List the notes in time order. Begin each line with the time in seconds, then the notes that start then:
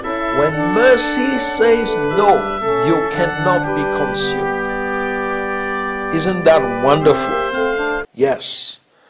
0.00 C#4 E4 A4 E5
0.52 D4 F#5
1.32 C#4
1.58 B3 B4
1.86 A3
2.09 G3 E5
2.60 A3 C#4 A4
3.12 D3 D4 F#5
3.61 G3 G4 B4
4.15 B3 G4
4.68 D5
6.48 G4 B4
6.99 C4 C5 E5
7.29 A#3
7.50 A3 C4 F5
7.76 D4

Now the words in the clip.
When mercy says no, you cannot be consumed. Isn't that wonderful? Yes.